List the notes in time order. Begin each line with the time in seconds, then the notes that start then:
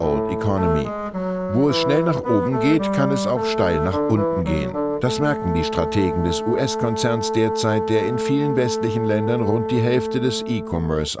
0.00 A2
0.56 A3
0.83 G#3
1.12 F#3
1.67 E3
2.22 B3
2.51 A3
2.77 G3
3.34 A3
3.90 D3
4.14 E3
4.44 F#3
4.71 D3
5.02 A3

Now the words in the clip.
Old Economy. Wo es schnell nach oben geht, kann es auch steil nach unten gehen. Das merken die Strategen des US-Konzerns derzeit, der in vielen westlichen Ländern rund die Hälfte des E-Commerce